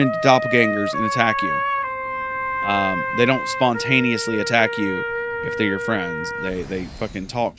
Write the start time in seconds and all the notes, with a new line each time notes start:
0.00 D#5
0.92 C#5
1.83 C5
3.73 A#4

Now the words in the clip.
into doppelgangers and attack you. Um, they don't spontaneously attack you if they're your friends. They they fucking talk